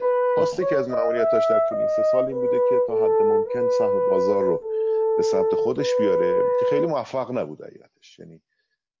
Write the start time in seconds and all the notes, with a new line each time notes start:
0.00 B4
0.59 C#5
0.89 D#5
1.16 E5
1.71 D#5
2.31 B4
2.88 A4
3.46 B4
4.61 A4
5.76 B4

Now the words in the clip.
پاس که از مأموریتاش در طول این سه سال این بوده که تا حد ممکن سهم بازار رو به سمت خودش بیاره که خیلی موفق نبود حقیقتش یعنی